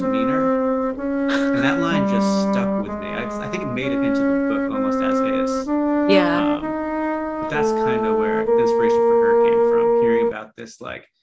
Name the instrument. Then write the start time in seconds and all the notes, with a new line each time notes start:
bassoon
0.00 C4
0.96 C#4
1.89 G3
2.86 G#3
3.79 C#4
4.71 C4
5.65 D4
6.61 D#4
7.53 A3
8.45 A#3